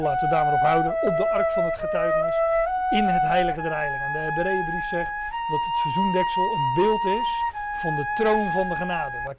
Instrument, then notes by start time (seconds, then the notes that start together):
flute
0.00 F#5
0.88 E5
1.78 D#5
2.22 E5
2.66 F#5
3.57 G#5
5.31 A#5
7.53 G#5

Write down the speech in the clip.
laten we daar maar op houden, op de ark van het getuigenis in het heilige der heiligen. En de Hebreeënbrief zegt dat het verzoendeksel een beeld is van de troon van de genade, waar